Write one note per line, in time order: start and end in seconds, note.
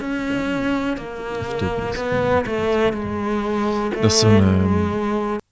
0.00 0.97 C#4
0.97 1.95 A#3
1.95 2.45 B3
2.46 2.93 A3
2.93 3.91 G#3
3.94 4.42 A3
4.42 5.40 G#3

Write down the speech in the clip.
Ik het niet. Trekt, dat- of dat- Tobias, ik weet niet of je het uitspreekt eigenlijk. Dat is zo'n ehm,